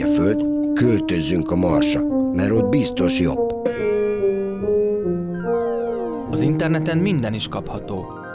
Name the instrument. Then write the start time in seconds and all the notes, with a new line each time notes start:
tuba
0.00 D4
0.84 D#4
1.70 D4
2.09 C4
2.55 B3
2.96 C4
3.34 A#3
3.78 G#3
4.19 G3
4.61 G#3
5.02 F3
5.43 A#3
6.29 D#3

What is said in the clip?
a föld, költözzünk a marsra, mert ott biztos jobb. Az interneten minden is kapható.